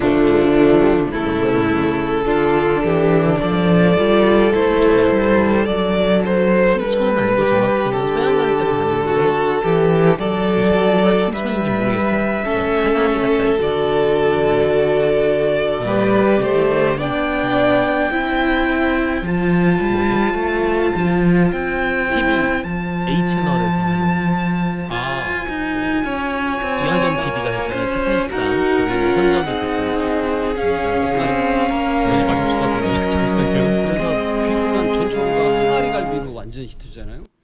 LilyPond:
<<
  \new Staff \with { instrumentName = "violin" } { \time 4/4 \tempo 4 = 53 d'4 a'2 d''4 | c''4 d''8 c''8 b'4 a'4~ | a'4 d''4 e''2 | d''2. g''4~ |
g''4 a''2 g''4 | a''2 gis''2~ | gis''4 fis''2 f''4~ | f''4 dis''2 f''4 | }
  \new Staff \with { instrumentName = "violin" } { \time 4/4 a4 e'4 f'8 g'8 a'4~ | a'2~ a'8 g'4. | fis'8 g'8 a'4 b'4 a'4~ | a'2 b'8 c''8 d''4 |
c''1~ | c''2. cis''4~ | cis''8 c''8 ais'4 gis'2 | ais'2 gis'2 | }
  \new Staff \with { instrumentName = "viola" } { \time 4/4 f4 a4 d'4. f'8 | e'4 d'2.~ | d'2. cis'4 | fis'2 g'4 d'4 |
e'4 f'2~ f'8 e'8 | f'1~ | f'4 fis'8 f'8 dis'4 cis'4~ | cis'2 c'4 gis4 | }
  \new Staff \with { instrumentName = "cello" } { \time 4/4 d4 cis4 d8 e8 f8 g8 | a8 g8 fis4 g4 d4~ | d8 e8 fis4 g4 a4 | d2 g8 a8 b4 |
c'4 f8 g8 a8 f8 c'4 | f2 f'8 dis'8 cis'8 c'8 | ais8 cis'8 dis'8 cis'8 c'4 cis'8 c'8 | ais8 gis8 fis4 gis4 cis4 | }
>>